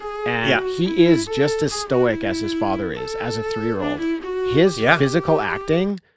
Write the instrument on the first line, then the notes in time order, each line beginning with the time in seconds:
viola
0.00 G#4
0.41 F#4
0.86 E4
1.26 A4
1.70 G#4
1.90 F#4
2.09 E4
2.96 A4
3.80 D4
3.98 E4
4.23 F#4
4.63 G4